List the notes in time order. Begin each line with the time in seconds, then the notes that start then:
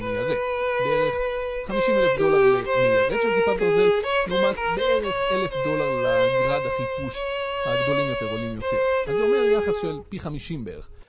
0.00 B4
1.70 C5
2.17 G4
2.65 C5
3.10 A#4
3.59 G#4
4.03 C#5
4.29 C5
4.56 A#4
4.77 C5
5.03 C#5
5.50 C5
7.13 C#5
8.60 C5
9.06 G#4